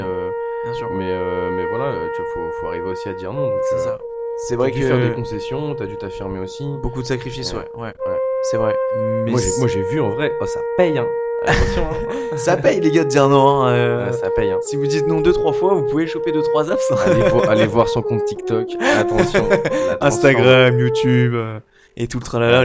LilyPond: \new Staff \with { instrumentName = "horn" } { \time 4/4 \tempo 4 = 90 ais'1~ | ais'4 c''4 ais'2~ | ais'1 | c''2 ais'2~ |
ais'2. gis'4~ | gis'4 ais'4 gis'2 | ais'4 c''4. ais'8 gis'8 fis'8 | f'4 ais'8 c''8 f'8 g'8 a'4 | }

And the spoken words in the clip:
euh, Bien sûr. mais, euh, mais voilà, tu vois, faut, faut arriver aussi à dire non. Donc, C'est euh, ça. C'est T'as vrai dû faire des que concessions, t'as dû t'affirmer aussi. beaucoup de sacrifices, ouais, Ouais. ouais. Ouais. C'est vrai. Mais Moi, j'ai, moi, j'ai vu en vrai, oh, ça paye, hein. Attention, hein. ça paye les gars de dire non. hein, euh, Ouais, ça paye, hein. Si vous dites non deux trois fois, vous pouvez choper deux trois apps. hein. Allez, vo- allez voir son compte TikTok. Attention. Instagram, YouTube euh, et tout le tralala.